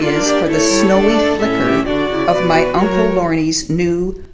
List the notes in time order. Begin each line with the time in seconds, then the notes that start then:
0.00 A#3 D4 F4 D5
0.23 G4
0.45 A3 E4 A4
0.51 C#5
0.69 G3
0.90 A3 D4 D5
1.38 A2 C#4 E5
1.62 G4
1.85 D3 D4 F#4 D5
2.09 C#3 E4
2.29 B2 F#4 B4
2.77 F#3 A#4 C#5